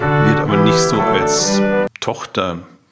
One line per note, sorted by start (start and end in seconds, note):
0.00 0.46 D3
0.00 0.47 D4
0.00 0.47 F#4
0.00 0.47 A4
0.46 0.94 E3
0.46 0.94 B3
0.46 1.19 E4
0.46 0.95 G4
0.94 1.41 F#3
0.94 1.41 A3
0.94 1.42 A4
1.21 1.87 D4
1.41 1.87 G3
1.41 1.66 G3
1.41 1.87 B4
1.69 1.87 B3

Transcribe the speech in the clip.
wird aber nicht so als Tochter